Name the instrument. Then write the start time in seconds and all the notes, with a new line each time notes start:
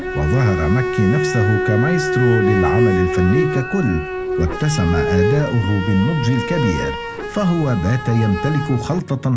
cello
0.00 F#4
4.52 G#4
5.39 A#4
7.20 G#4